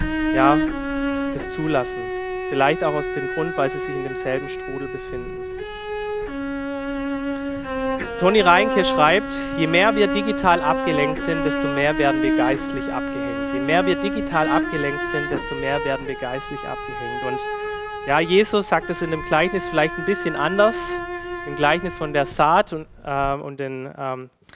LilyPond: \new Staff \with { instrumentName = "cello" } { \time 4/4 \tempo 4 = 86 dis'4 cis'4 fis'2~ | fis'1 | gis'4 cis'2 c'8 ais8 | c'4 cis'2 c'4 |
cis'4 dis'4 cis'2~ | cis'8 dis'8 f'4 ais'4 gis'4~ | gis'2. f'4~ | f'1 | }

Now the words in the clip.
ja das zulassen. Vielleicht auch aus dem Grund, weil sie sich in demselben Strudel befinden. Toni Reinke schreibt, je mehr wir digital abgelenkt sind, desto mehr werden wir geistlich abgehängt. Je mehr wir digital abgelenkt sind, desto mehr werden wir geistlich abgehängt. Und ja, Jesus sagt es in dem Gleichnis vielleicht ein bisschen anders im Gleichnis von der Saat und, äh, und den ähm,